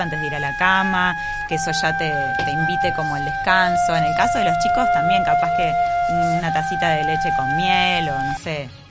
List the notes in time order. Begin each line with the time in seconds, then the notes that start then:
0.00 G#5
1.49 G5
3.46 F5
6.44 G5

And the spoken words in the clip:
antes de ir a la cama, que eso ya te, te invite como al descanso. En el caso de los chicos también, capaz que una tacita de leche con miel o no sé,